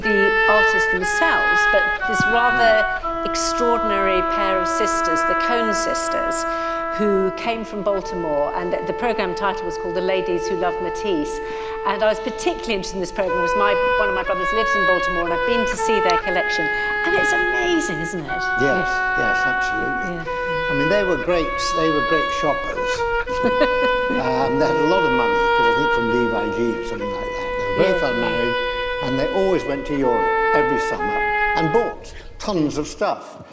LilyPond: \new Staff \with { instrumentName = "oboe" } { \time 4/4 \tempo 4 = 60 a'4 gis'4 fis'4 e'4~ | e'1 | a'1~ | a'4~ a'16 b'4 cis''4 b'8 a'16~ |
a'16 gis'2 fis'4.~ fis'16~ | fis'16 b'4 cis''4. b'16 ais'16 b'8.~ | b'16 ais'2~ ais'8. b'4~ | b'2 a'4 gis'4 | }